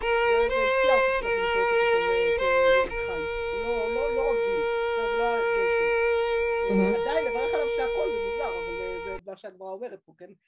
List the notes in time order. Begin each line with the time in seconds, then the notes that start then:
0.01 A#4
0.49 C5
1.21 A#4
2.38 C5
2.89 A#4